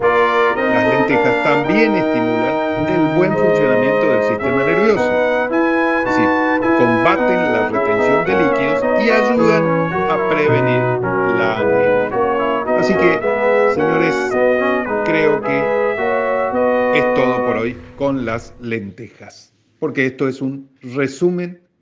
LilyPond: <<
  \new Staff \with { instrumentName = "trumpet" } { \time 4/4 \tempo 4 = 109 d''4 dis''4 f''4 g''4~ | g''2 dis''2 | e''4 fis''4 gis''4 a''4 | gis''4 fis''4 e''4 fis''8 e''8 |
dis''4 cis''2 b'4 | ais'4 b'4 cis''4 dis''4 | e''4 fis''4 dis''4 b'4 | e''2 dis''2 | }
  \new Staff \with { instrumentName = "horn" } { \time 4/4 ais'4. a'8 ais'2~ | ais'2 c''2 | gis'4 b'2.~ | b'4. a'8 gis'4 cis''4~ |
cis''8 b'4. ais'4 fis'4~ | fis'4 e'8 dis'8 cis'4 fis'4 | gis'4 fis'2 gis'4 | b'4 cis''4 b'2 | }
  \new Staff \with { instrumentName = "trombone" } { \time 4/4 f'4 dis'4 d'4 dis'4~ | dis'1 | cis'4 dis'4 e'4 fis'4 | e'4 dis'4 e'8 dis'8 cis'4 |
dis'8 fis'8 gis'8 cis'8 fis'8 e'8 dis'4 | cis'4 b4 fis'8 e'8 dis'8 cis'8 | b4 cis'4 b8 cis'8 dis'4 | gis'4 fis'2. | }
  \new Staff \with { instrumentName = "tuba" } { \time 4/4 ais4 c'4 ais4 dis'4~ | dis'4 dis4 gis2 | cis'4 b4 e'4 dis'4 | e'4 b4 cis'8 b8 ais4 |
b4 e4 fis4 b,4 | fis4 gis4 ais4 b8 ais8 | gis4 ais4 b4 gis4~ | gis4 ais4 b2 | }
>>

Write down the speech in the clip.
las lentejas también estimulan el buen funcionamiento del sistema nervioso. Es decir, combaten la retención de líquidos y ayudan a prevenir la anemia. Así que, señores, creo que es todo por hoy con las lentejas, porque esto es un resumen